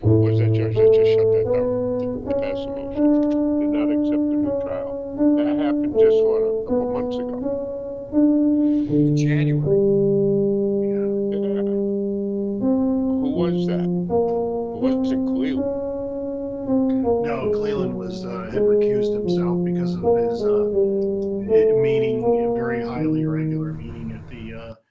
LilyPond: \new Staff \with { instrumentName = "tuba" } { \time 4/4 \tempo 4 = 81 a,4 a4 b4 cis'4 | d'2 cis'4 d'4 | a4 b4 cis'4 d'4 | d4 g2.~ |
g4 c'4 f4 ais4 | c'4 cis'4. c'8 ais8 gis8 | fis4 gis4 f4 ais8 gis8 | g4 a4 ais4 dis4 | }